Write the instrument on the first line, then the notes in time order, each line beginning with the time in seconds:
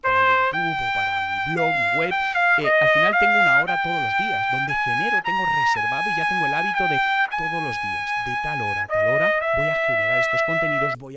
trumpet
0.03 C5
0.52 G5
1.56 F5
2.10 G5
2.34 F5
2.63 D#5
3.12 F5
3.66 G5
4.68 G#5
5.24 A#5
5.76 G#5
6.74 G5
7.30 G#5
8.88 D#5
9.40 E5